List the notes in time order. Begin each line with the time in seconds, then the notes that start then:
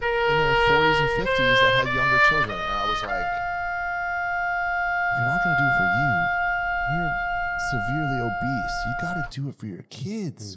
0.01 A#4
1.25 C5
1.84 D5
2.48 D#5
3.07 F5